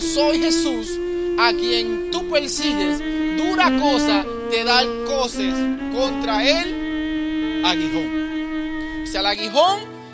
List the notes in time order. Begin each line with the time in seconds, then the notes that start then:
0.01 E4
0.86 F4
2.57 D4
2.99 D#4
3.62 C4
3.82 D4
4.24 A#3
5.34 C4
5.78 C#4
6.61 D#4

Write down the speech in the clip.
soy Jesús, a quien tú persigues. Dura cosa te da el coces contra él aguijón. O sea, el aguijón